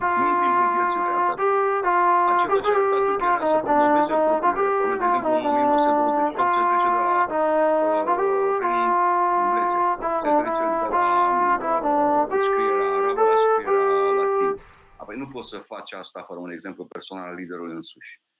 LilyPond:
\new Staff \with { instrumentName = "trombone" } { \time 4/4 \tempo 4 = 132 f'2. g'4 | f'4. g'16 gis'16 g'4 f'8 dis'8 | d'4 dis'8. f'16 g'4 f'8 dis'8 | d'2 f'2 |
dis'4.~ dis'16 f'16 g'4 f'4~ | f'2 e'8 d'8 e'4 | f'4. e'8 d'4 g'4~ | g'4 a'4 g'2 | }